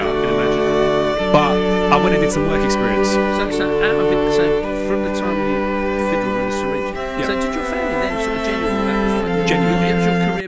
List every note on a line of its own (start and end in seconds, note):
0.00 1.17 D3
0.00 1.15 A3
0.00 1.16 F#4
0.00 2.31 D5
1.18 2.34 F#3
1.18 6.95 D4
1.18 2.33 A4
2.31 3.47 G3
2.31 3.49 G4
2.31 3.46 B4
3.47 4.61 D3
3.47 4.62 F#4
3.47 4.63 A4
4.61 6.92 G3
4.61 8.08 G4
4.61 6.94 B4
6.94 7.53 C4
6.94 10.40 C4
6.94 9.25 E5
7.53 8.11 B3
8.08 8.68 A3
8.08 10.39 A4
8.68 9.23 G3
9.23 10.39 F3
9.23 10.40 F5